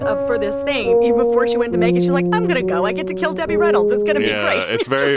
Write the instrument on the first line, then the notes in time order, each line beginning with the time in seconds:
tuba
0.00 C#4
0.83 A#3
1.70 F3
2.58 F#3
3.46 G#3